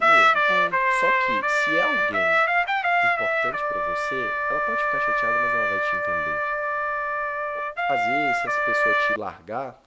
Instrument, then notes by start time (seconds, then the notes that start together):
trumpet
0.01 E5
0.34 D5
0.72 C5
1.41 D5
2.13 E5
2.47 F5
2.67 G5
2.83 F5
3.17 E5
3.53 D5
7.76 F5
8.46 D5